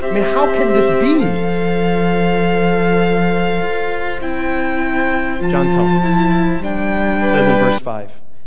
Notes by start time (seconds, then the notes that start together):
0.00 C4 G4 C5 E5
1.19 F3 A4 F5
3.61 F4
4.21 C4 E4 G5
5.39 F3 F4 A5
6.02 E4
6.58 G3 D4 G5
7.20 B4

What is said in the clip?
I mean, how can this be? John tells us, says in verse 5